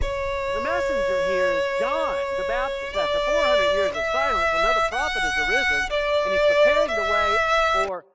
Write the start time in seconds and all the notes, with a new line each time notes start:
0.01 C#5
2.93 D5
3.93 E5
4.91 F#5
5.90 D5
6.88 E5